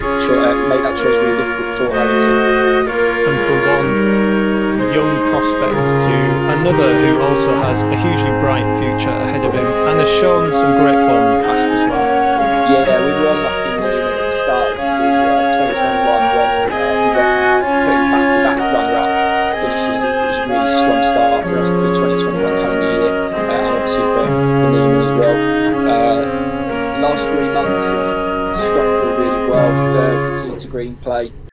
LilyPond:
<<
  \new Staff \with { instrumentName = "flute" } { \time 4/4 \tempo 4 = 63 cis''2 dis''4 cis''4~ | cis''4 c''4 ais'2 | gis'2 dis''4 f''4 | fis''16 gis''16 fis''8 f''8 dis''2 f''8~ |
f''8 g''4 gis''2 fis''8~ | fis''8 gis''4 f''4 cis''4 dis''8~ | dis''4. f''2~ f''8~ | f''4 dis''2 cis''4 | }
  \new Staff \with { instrumentName = "clarinet" } { \time 4/4 gis'4 ais'4 c''4 ais'4~ | ais'4 gis'2 g'4 | dis'2 gis'2~ | gis'8 cis''2 c''4 cis''8~ |
cis''4. dis''4 cis''4 dis''8~ | dis''4 c''8 cis''4 gis'4 ais'8~ | ais'8 gis'2.~ gis'8 | ais'2 gis'2 | }
  \new Staff \with { instrumentName = "cello" } { \time 4/4 f'2 fis'4 f'4 | dis'2 f'4 dis'8 cis'8 | c'2. cis'4 | dis'8 cis'4 ais'4 gis'4.~ |
gis'8 ais'4 gis'8 fis'8 f'4 ais'8~ | ais'8 gis'2 cis'4.~ | cis'8 c'4 cis'4 dis'8 cis'4~ | cis'2 c'4 f'4 | }
  \new Staff \with { instrumentName = "double bass" } { \time 4/4 cis'4 ais4 a4 ais8 gis8 | g4 gis4 cis4 dis4 | gis,2 gis4 cis'4 | c'8 ais8 gis8 fis4 gis4 cis'8~ |
cis'8 c'8 ais8 c'4 cis'4.~ | cis'8 c'4 cis'4 f4 fis8~ | fis8 gis4 cis4. cis'8 c'8 | ais8 gis8 fis4 gis4 cis4 | }
>>